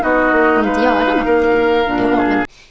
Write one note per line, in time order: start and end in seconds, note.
0.00 0.32 B3
0.00 1.84 D#4
0.00 0.63 F#4
0.00 0.62 D#5
0.32 0.62 A#3
0.62 1.24 G#3
0.62 1.25 B4
0.62 2.45 F5
1.24 1.85 A#3
1.24 2.17 A#4
1.85 2.45 A#2
1.85 2.45 D4
2.17 2.45 G#4